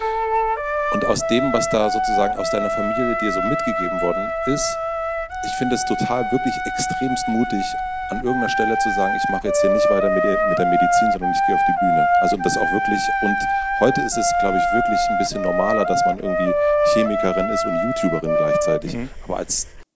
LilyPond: \new Staff \with { instrumentName = "flute" } { \time 4/4 \tempo 4 = 102 a'4 d''4 e''4 fis''4 | e''1~ | e''4 fis''2.~ | fis''2 g''2 |
d''4 dis''4 f''4 g''4 | f''4 g''2. | f''2 dis''4 f''8 dis''8 | d''4 e''2 d''4 | }